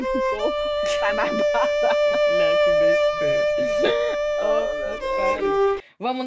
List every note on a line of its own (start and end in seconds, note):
0.00 0.38 C5
0.38 5.00 D5
5.00 5.38 C5
5.39 5.77 G4